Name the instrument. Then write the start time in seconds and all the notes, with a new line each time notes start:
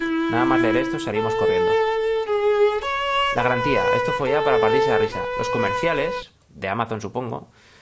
violin
0.00 E4
1.13 A4
2.26 G#4
2.82 C#5
3.36 B4
4.25 A4
5.10 B4